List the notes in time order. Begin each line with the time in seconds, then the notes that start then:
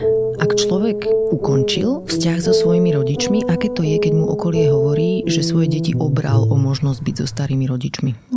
0.00 A3
0.36 G#3
1.03 A3
1.40 G#3
1.73 F#3
2.08 E3
2.44 A3
3.16 B3
3.83 G#3
4.53 A3
5.23 E3
5.91 B2
6.29 A2